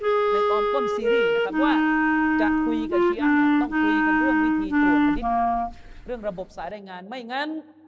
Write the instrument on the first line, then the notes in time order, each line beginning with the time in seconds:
clarinet
0.00 G#4
1.01 A#4
1.50 D#4
2.88 F4
3.17 D4
3.67 D#4
4.67 D4
5.19 A#3